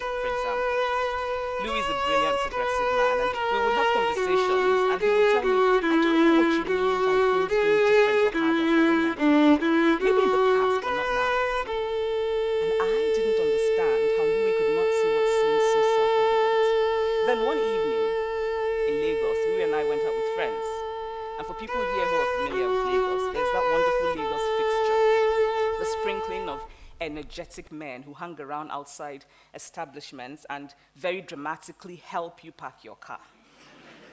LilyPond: \new Staff \with { instrumentName = "violin" } { \time 4/4 \tempo 4 = 72 b'2 cis''4 b'4 | ais'4 fis'4 gis'8 fis'8 e'4 | fis'4 gis'4 e'4 d'8 e'8 | fis'4 b'4 a'2~ |
a'1~ | a'1~ | a'2 b'4 fis'4 | b'4 a'2. | }